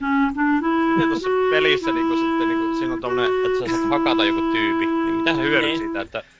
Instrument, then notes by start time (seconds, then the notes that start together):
clarinet
0.01 C#4
0.34 D4
0.60 E4
1.20 F#4
1.79 E4
3.05 F#4
3.63 E4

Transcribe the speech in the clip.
Miten tuossa pelissä niinku sitten niinku, siinä on tommonen, että sä saat hakata joku tyypi, niin mitä sä hyödyt Niin. siitä, että